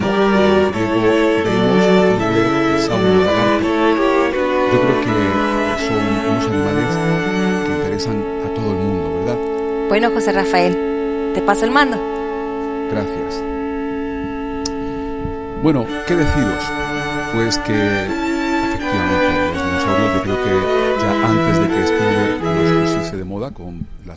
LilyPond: <<
  \new Staff \with { instrumentName = "violin" } { \time 4/4 \tempo 4 = 83 d''4 cis''4 d''4 e''4 | d''4 cis''4 b'4 e''4~ | e''4 fis''2 e''4~ | e''1~ |
e''1~ | e''2 fis''2~ | fis''8 g''8 a''4 g''4 fis''8 e''8 | dis''4 e''4 fis''4 e''4 | }
  \new Staff \with { instrumentName = "violin" } { \time 4/4 ais'4 a'2.~ | a'8 b'8 a'8 g'8 fis'4 b'4 | a'1~ | a'1~ |
a'1~ | a'1~ | a'2 b'4 cis''4 | b'2 a'4 gis'4 | }
  \new Staff \with { instrumentName = "viola" } { \time 4/4 g'8 fis'8 e'4 fis'4 e'4 | fis'8 e'4. d'2 | cis'4 d'2 cis'4~ | cis'1~ |
cis'1~ | cis'2 d'2~ | d'4 e'4 d'4 cis'4 | fis'4 e'4. dis'8 e'4 | }
  \new Staff \with { instrumentName = "cello" } { \time 4/4 g4 a4 fis4 cis4 | fis8 gis8 a8 ais8 b8 a8 gis4 | a4 d8 e8 fis8 d8 a4~ | a1~ |
a1~ | a2 d'4 d4 | d'4 cis'4 b4 ais4 | b8 a8 gis8 e8 b4 e4 | }
>>